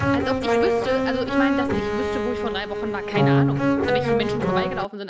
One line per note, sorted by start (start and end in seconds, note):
0.00 0.20 C#4
0.21 0.41 C4
0.41 0.84 A#3
0.85 1.27 C4
1.27 1.69 C#4
1.71 3.16 G#3
3.16 3.57 C#3
3.57 3.79 C#4
3.83 4.03 B3
4.03 4.21 A#3
4.21 4.42 G#3
4.44 4.85 F#3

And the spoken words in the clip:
Als ob ich wüsste, Wochen. also ich meine, dass ich wüsste, wo ich vor drei Wochen war, keine Ahnung. Welche Ja. Menschen nicht vorbeigelaufen sind.